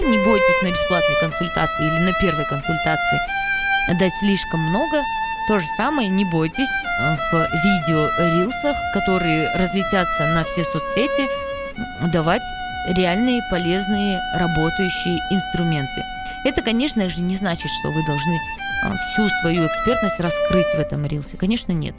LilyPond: \new Staff \with { instrumentName = "violin" } { \time 4/4 \tempo 4 = 92 c''4 d''4 e''2 | f''4 g''4 a''2~ | a''2 g''8 f''8 e''8 f''8 | e''4 f''2 e''4 |
cis''2 fis''2~ | fis''1~ | fis''2. a''4~ | a''8 g''8 fis''4 e''4 d''4 | }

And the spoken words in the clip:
Не бойтесь на бесплатные консультации или на первой консультации дать слишком много. То же самое, не бойтесь э, в видео-рилсах, которые разлетятся на все соцсети, давать реальные, полезные, работающие инструменты. Это, конечно же, не значит, что вы должны э, всю свою экспертность раскрыть в этом рилсе. Конечно, нет.